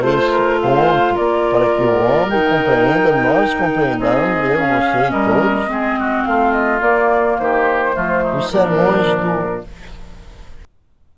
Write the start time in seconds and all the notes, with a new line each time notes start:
0.00 A3 F4 C5
0.31 A#4
0.61 C5 F5
1.14 A#3 A#4 D5
1.75 A#2
2.27 D#3 D#4 G5
3.98 C4 G#4 D#5
4.53 C#4
4.59 F5
5.10 G3 A#4 D#5
5.66 G#3 C4 G#4
5.99 F#4
6.24 A3 F4 F5
6.51 D#5
6.81 A#3 D5
7.38 D#3 G4 C5
7.92 F3 A3 F4
8.23 D#4
8.49 A#2 F3 D4 A#4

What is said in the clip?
esse ponto para que o homem compreenda, nós compreendamos, eu, você e todos, os sermões do